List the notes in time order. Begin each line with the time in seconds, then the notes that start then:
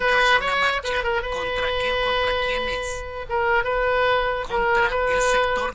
0.00 B4
0.40 C#5
0.83 B4
1.03 A#4
1.22 B4
3.29 A#4
3.64 B4
4.50 A#4
4.90 B4